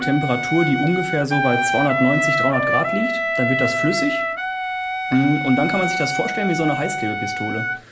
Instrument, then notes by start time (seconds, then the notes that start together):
trumpet
0.00 F#5
1.30 G5
1.89 E5
2.52 D5
2.84 E5
4.37 F#5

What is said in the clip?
Temperatur, die ungefähr so bei 290, 300 Grad liegt. Dann wird das flüssig und dann kann man sich das vorstellen wie so eine Heißklebepistole.